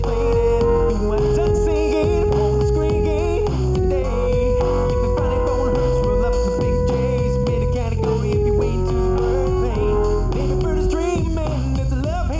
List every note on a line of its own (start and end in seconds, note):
0.00 0.98 A#4
0.98 3.54 G#4
3.55 4.06 F#4
4.10 7.95 B4
7.95 8.20 A4
8.20 8.70 G#4
8.70 9.72 F#4
9.72 10.23 G#4
10.25 11.27 F#4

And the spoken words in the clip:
played it. Want Doug singing screen game today. If the funny bone hurts, roll up the big J's. Made a category if you wait to the pain. Baby bird is dreaming, it's a love